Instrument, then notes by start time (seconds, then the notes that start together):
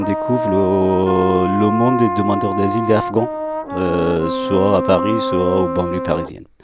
trombone
0.00 D#4
1.05 F4
3.14 D#4
3.66 C#4
4.18 C4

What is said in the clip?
découvre le, le monde des demandeurs d'asile des Afghans. Euh, soit à Paris, soit aux banlieues parisiennes.